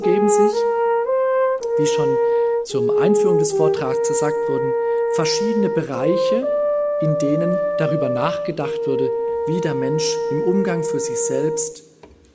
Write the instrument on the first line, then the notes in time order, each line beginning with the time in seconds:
horn
0.01 G#4
0.52 A#4
1.05 C5
1.60 A#4
2.69 G#4
3.49 G4
3.75 A#4
5.92 C5
6.42 D5
8.59 A#4